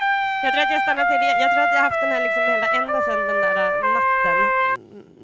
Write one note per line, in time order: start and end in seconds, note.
0.00 0.95 G5
0.97 1.90 F5
1.90 2.85 E5
2.87 3.82 D5
3.82 4.76 C5